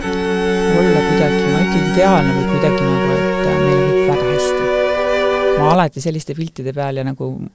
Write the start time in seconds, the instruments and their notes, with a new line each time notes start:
0.00 cello F#3, viola C#4, violin A4 F#5
1.64 violin A#4
2.47 viola F#4, violin C#5
4.11 cello B3, violin B4 D5
4.94 viola G4